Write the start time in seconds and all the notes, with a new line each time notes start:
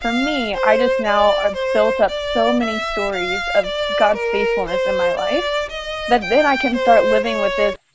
0.01 F5
0.53 C5
1.04 D5
1.53 C5
2.08 D5
2.60 E5
3.12 F5
3.63 D5
4.13 A#4
4.67 C5
5.17 D5
5.69 D#5
6.21 G5
6.73 C5
7.23 C#5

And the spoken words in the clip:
for me, I just now have built up so many stories of God's faithfulness in my life that then I can start living with this,